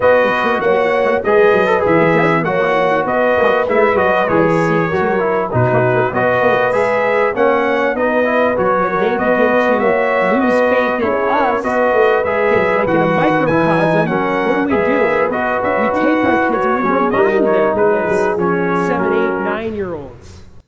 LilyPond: <<
  \new Staff \with { instrumentName = "trumpet" } { \time 4/4 \tempo 4 = 98 dis''4 fis''4 dis''4 e''4 | fis''4 dis''4 e''8 dis''8 cis''4~ | cis''4 b'4 dis''4 e''4 | fis''4 dis''4 cis''4 dis''4 |
e''4 dis''4 cis''4 dis''4 | e''4 fis''4 gis''4 fis''4 | e''4 dis''8 e''8 fis''4 cis''4 | dis''8 cis''8 b'4 cis''4 ais'4 | }
  \new Staff \with { instrumentName = "horn" } { \time 4/4 b'4 cis''4 b'2 | cis''4 b'2. | ais'4 fis'4 b'2 | cis''4 b'4. ais'8 b'4 |
cis''4 b'4 gis'8 ais'8 b'4~ | b'2. ais'4 | b'2.~ b'8 gis'8 | ais'4 gis'2 fis'4 | }
  \new Staff \with { instrumentName = "trombone" } { \time 4/4 fis'2 gis'8. a'16 gis'4 | fis'2 e'8 fis'8 gis'4 | fis'8 e'8 dis'4 fis'4 gis'4 | cis'4 dis'8 e'8 fis'2~ |
fis'2 e'4 fis'4 | gis'4 fis'4 e'8 dis'8 cis'4 | gis'4 fis'2~ fis'8 cis'8 | dis'2 cis'2 | }
  \new Staff \with { instrumentName = "tuba" } { \time 4/4 b4 ais4 gis8 fis8 e4 | ais4 b8 ais8 gis8 fis8 e4 | fis4 b,4 b8 ais8 gis4 | ais4 b4 fis4 b4 |
ais4 b4 cis'4 b8 a8 | gis8 fis8 e8 dis8 e4 fis4 | gis8 ais8 b8 cis'8 dis'8 e'8 fis'8 fis8 | g4 gis8 fis8 f4 fis4 | }
>>